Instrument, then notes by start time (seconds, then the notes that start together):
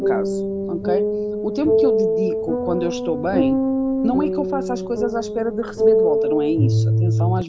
tuba
0.00 G3
0.82 G#3
1.65 A3
2.47 B3
3.32 C4
4.12 F#3
4.94 G#3
5.77 A3
6.57 A2